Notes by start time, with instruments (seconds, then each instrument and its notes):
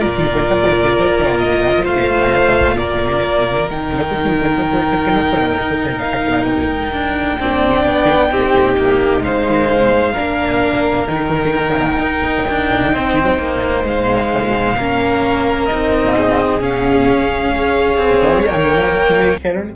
0.00 cello A#2, viola F4, violin A#4 D5
0.93 cello A#3
1.38 violin D#5
1.83 cello A3, violin C5 F5
2.77 cello A#3, violin A#4 D5
3.69 cello D#3, viola D#4, violin G5
5.54 cello D#4
5.98 violin F5
6.44 violin G5
6.92 cello D4
7.38 cello C4, viola D4, violin D5
7.85 cello B3
8.29 cello C4, viola D#4, violin G4
8.77 cello A#3
9.20 cello G#3, violin C5 F5
10.12 cello A#3, viola D4, violin A#4
11.07 cello D#3, viola D#4, violin G5
11.98 cello D#4
12.49 cello D4
12.92 cello C4, violin C5
13.38 cello A#3
13.83 cello G#3, violin F5
14.76 cello A#3, viola C#4, violin A#4
15.65 cello C4, viola D#4, violin D#5
16.16 violin G#4
16.60 viola C#4, cello C#4, violin F5
17.55 viola G#4, violin C#5
17.97 cello C4
18.44 cello A#3, viola A#4, violin G5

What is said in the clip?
el 50% de probabilidad de que vaya a pasar algo con ella. El otro 50% puede ser que no, pero eso se deja claro desde... Desde el inicio. Sí, de que ella te diga, sabes que acepté salir contigo para, pues, para pasármela chido, pero no va a pasar ahí, nada... Nada más. Nada más. Y todavía a mí una vez así me dijeron